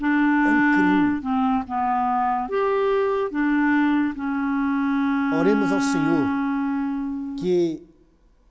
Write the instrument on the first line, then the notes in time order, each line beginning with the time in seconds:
clarinet
0.00 D4
1.21 C4
1.67 B3
2.48 G4
3.30 D4
4.15 C#4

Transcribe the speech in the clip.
É um crime. Oremos ao Senhor que